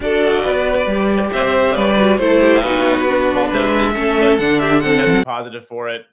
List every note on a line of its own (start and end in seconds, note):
0.00 0.43 D4
0.00 0.89 F#4
0.00 0.42 A4
0.00 1.32 D5
0.42 0.86 B3
0.42 1.30 B4
0.86 1.30 G3
0.86 1.97 G4
1.32 1.76 C4
1.32 1.75 C5
1.32 1.75 E5
1.75 2.18 G3
1.75 2.19 B4
1.75 2.17 D5
1.97 2.19 F#4
2.17 2.62 A3
2.17 2.63 E4
2.17 2.40 A4
2.17 2.61 C5
2.40 2.61 G4
2.61 3.50 B3
2.61 3.07 D#4
2.61 3.47 F#4
2.61 3.49 B4
3.07 3.95 D4
3.47 3.95 G#3
3.47 3.91 B4
3.47 4.38 E5
3.93 4.39 A3
3.93 4.38 C#4
3.93 4.59 A4
4.38 5.05 D3
4.38 4.83 D4
4.38 4.59 F#5
4.59 4.81 G4
4.59 4.80 E5
4.80 5.24 C4
4.80 5.24 A4
4.80 5.24 F#5
5.06 5.13 E3
5.13 5.24 F#3